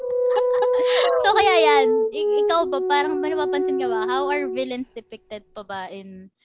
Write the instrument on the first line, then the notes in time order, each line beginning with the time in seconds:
horn
0.00 B4
1.29 A4
2.12 G#4
2.57 F#4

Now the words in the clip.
so, kaya yan. I- ikaw ba, parang may napapansin ka ba? How are villains depicted pa ba in